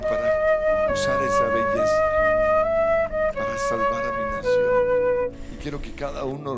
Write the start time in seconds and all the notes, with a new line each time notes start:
0.00 D#5
0.87 C#5
1.75 D#5
2.63 E5
3.09 D#5
3.34 C#5
4.43 B4